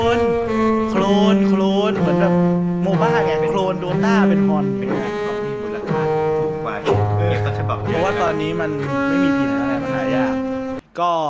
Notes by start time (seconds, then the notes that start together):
0.00 A#3
0.47 A3
0.98 G3
1.99 F3
2.95 D#3
3.92 G3
4.93 G#3
5.89 D#3
6.91 G#2
7.86 G#3
8.85 C#4
9.80 C4